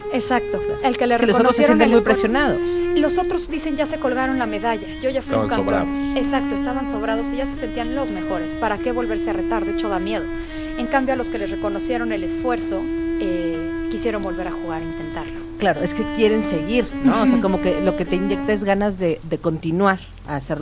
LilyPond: \new Staff \with { instrumentName = "viola" } { \time 4/4 \tempo 4 = 103 gis'2 ais'4 gis'8 g'8 | f'2 dis'2~ | dis'4 cis'2.~ | cis'4 dis'2 e'4~ |
e'2 dis'4 e'4~ | e'1~ | e'2. d'4~ | d'4 cis'4 d'4 cis'4 | }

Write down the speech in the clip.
Exacto, Claro. el que le Sí, los otros se sienten muy presionados. Los otros dicen ya se colgaron la medalla, yo ya fui un Estaban campeón. sobrados. Exacto, estaban sobrados y ya se sentían los mejores. ¿Para qué volverse a retar? De hecho da miedo. En cambio a los que les reconocieron el esfuerzo, eh, quisieron volver a jugar, a intentarlo. Claro, es que quieren seguir, ¿no? O sea, como que lo que te inyecta es ganas de, de continuar a hacer